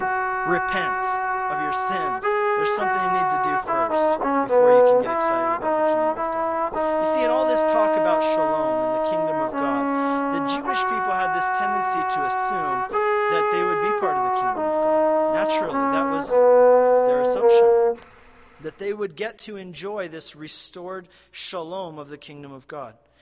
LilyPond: \new Staff \with { instrumentName = "trombone" } { \time 4/4 \tempo 4 = 107 fis'1 | gis'4 fis'4. e'8 dis'8 cis'8 | b4 e'4 dis'4 e'4 | dis'1~ |
dis'4 cis'2 fis'4~ | fis'2. gis'4~ | gis'4 fis'4 dis'2 | cis'4 b2 ais4 | }